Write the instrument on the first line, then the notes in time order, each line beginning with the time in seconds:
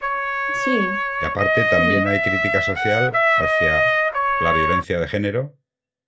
trumpet
0.01 C#5
1.38 D#5
2.05 E5
2.75 F#5
3.13 E5
3.42 D#5
4.13 C#5